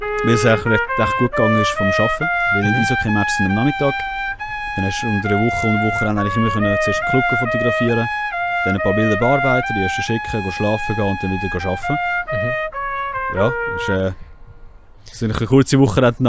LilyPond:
\new Staff \with { instrumentName = "trumpet" } { \time 4/4 \tempo 4 = 137 gis'4. ais'8 c''4 d''4 | dis''4 f''4 g''4 gis''4 | g''2 gis''2 | f''2 cis''4 dis''4 |
f''4 dis''4 gis''4 f''4 | dis''4 f''4 g''4 gis''4~ | gis''2~ gis''8 g''8 f''4 | dis''4 cis''4 c''8 ais'4. | }